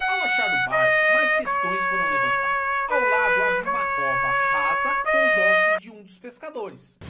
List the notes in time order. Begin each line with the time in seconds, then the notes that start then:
0.00 F#5
0.71 D#5
1.45 C#5
2.89 B4
3.65 C#5
5.05 D#5